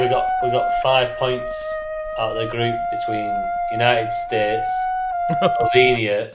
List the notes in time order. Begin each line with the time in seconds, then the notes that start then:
0.00 F#5
0.41 F5
0.85 D#5
2.56 F5
4.27 F#5
5.12 F5